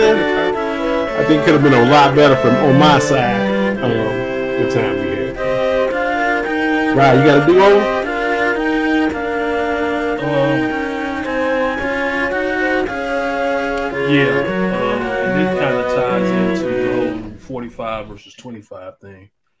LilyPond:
<<
  \new Staff \with { instrumentName = "clarinet" } { \time 4/4 \tempo 4 = 112 d''4 e''2 f''4 | e''4 d''2 c''4~ | c''2 dis''4 f''4 | g''4 f''4 dis''4 f''4 |
g''4 f''2 g''4~ | g''4 gis''2 fis''4 | f''2 cis''2 | fis''4 dis''4 cis''4 b'4 | }
  \new Staff \with { instrumentName = "horn" } { \time 4/4 a'4. b'8 cis''4 a'8 b'8 | c''2 b'4 g'4~ | g'2 c''4. ais'8~ | ais'2 c''4 ais'4~ |
ais'1~ | ais'4 c''4 cis''4. c''8 | cis''2 gis'4 ais'8 b'8 | cis''4. b'4 ais'8 fis'4 | }
  \new Staff \with { instrumentName = "cello" } { \time 4/4 fis'4 e'4 a'8 g'8 f'8 g'8 | a'2 g'8 f'8 e'4~ | e'2 g'4 f'4 | dis'4 d'4 g'4 f'4 |
dis'4 d'2 dis'4~ | dis'2 f'4 fis'4 | gis'2 f'4 fis'4~ | fis'2 e'4 dis'4 | }
  \new Staff \with { instrumentName = "cello" } { \time 4/4 d'4 cis'4 a4 d'4 | a8 g8 f8 d8 g4 c4~ | c2 c'4 d'4 | dis'4 ais4 c'4 d'4 |
dis'4 ais2 dis'4 | cis'4 c'4 cis'4 dis'4 | cis'2 cis4 fis8 gis8 | ais8 fis8 b4 fis4 b,4 | }
>>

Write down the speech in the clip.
A good time. I think could have been a lot better from on my side. Um, yeah. the time we had though. Right, you got to do over. Um. Yeah, um, and this kind of ties into the whole 45 versus 25 thing.